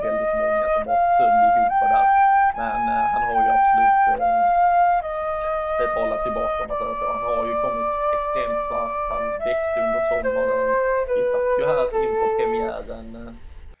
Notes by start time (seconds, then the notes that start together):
0.00 D#5
0.86 F5
1.69 G5
2.53 G#5
3.33 G5
4.19 F5
5.01 D#5
6.68 D5
9.39 E5
10.23 C5
11.06 B4
11.91 A4